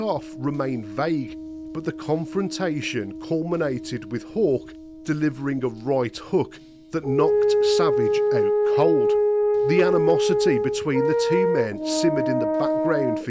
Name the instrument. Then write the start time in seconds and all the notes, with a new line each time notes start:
horn
0.00 D#4
7.03 G#4
10.92 A#4
11.71 D#4